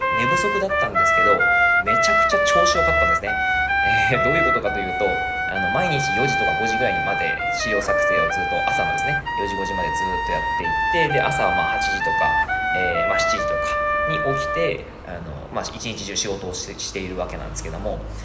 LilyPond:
\new Staff \with { instrumentName = "trumpet" } { \time 4/4 \tempo 4 = 130 c''4. d''8 e''4 f''4 | e''4 d''4 e''4 fis''4 | g''4 e''4 fis''2 | g''1 |
f''8 dis''8 d''4 g''2 | ais''2. a''4 | g''2 a''4 fis''4 | e''4 d''2. | }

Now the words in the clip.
寝不足だったんですけどめちゃくちゃ調子良かったんですね。えー、どういうことかというとあの毎日4時とか5時ぐらいまで資料作成をずっと朝のですね4時5時までずっとやっていってで朝はまあ8時とか、えー、まあ、7時とかに起きてあの、まあ、一日中仕事をしているわけなんですけども